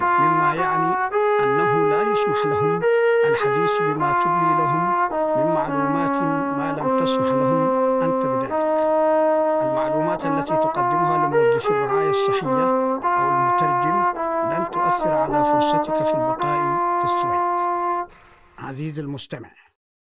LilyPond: \new Staff \with { instrumentName = "trombone" } { \time 4/4 \tempo 4 = 106 f'4 fis'4 gis'2~ | gis'4 ais'4 gis'4 f'4~ | f'4 dis'4 cis'2 | c'2. dis'4~ |
dis'2 cis'8 dis'8 f'4 | ais'8 gis'8 g'4 c'4 f'4~ | f'4 e'4 f'8 dis'8 d'4 | dis'4 f'2. | }